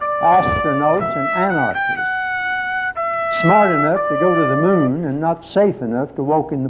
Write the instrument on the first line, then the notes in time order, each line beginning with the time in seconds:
trumpet
0.00 D5
0.99 E5
1.49 F#5
1.74 G5
1.96 F#5
2.95 E5
3.94 D5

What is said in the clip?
astronauts and anarchists. Smart enough to go to the moon and not safe enough to walk in the